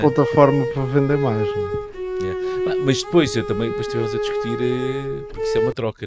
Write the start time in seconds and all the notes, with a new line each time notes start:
0.00 A#4
0.75 G#4
1.93 F#4
3.02 G#4
5.36 A4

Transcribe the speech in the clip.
plataforma para vender mais. não é? Bah, Mas depois, eu também, depois estivemos a discutir, eh, porque isso é uma troca,